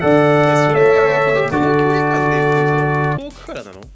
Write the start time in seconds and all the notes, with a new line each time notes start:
0.00 D3 A4 D5 F#5
0.73 A3 C#5 E5
1.34 G4
1.51 D3 F#4 A4 D5